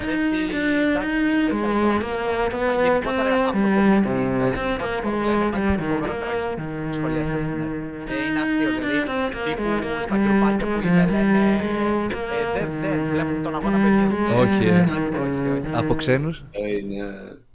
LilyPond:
\new Staff \with { instrumentName = "cello" } { \time 4/4 \tempo 4 = 119 dis'4 d'4 dis'4 gis4 | ais4 b4 c'4 g4 | c4 c'8 ais8 gis4 g8 dis8 | ais4 dis2. |
dis'4. d'8 c'8 ais8 gis8 ais8 | g4 gis8 f8 g4 gis4 | ais4 dis2 g4 | gis8 g8 f8 dis8 cis4 dis4 | }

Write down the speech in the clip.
Ρε, εσύ, εντάξει, δεν θέλω τώρα να μιλήσουμε με αυτά. Γενικότερα από το community το ελληνικό της Φόρμουλα 1 υπάρχει φοβερό κράξιμο σχολιαστές στην ΕΡΤ. Ε, είναι αστείο, δηλαδή. Τύπου στα γκρουπάκια που είμαι λένε. Ε, δεν, δεν, βλέπουμε τον αγώνα με mute. όχι, ε. όχι, όχι. Από ξένους; Ε, είναι...